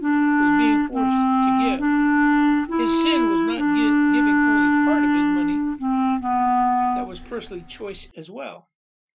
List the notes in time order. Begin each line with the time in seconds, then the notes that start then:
0.00 D4
0.91 C4
1.78 D4
2.68 E4
3.56 D4
5.78 C4
6.20 B3